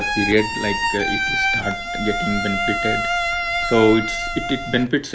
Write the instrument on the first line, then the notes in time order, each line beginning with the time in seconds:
violin
0.00 G#5
0.37 A#5
0.99 G5
1.62 F5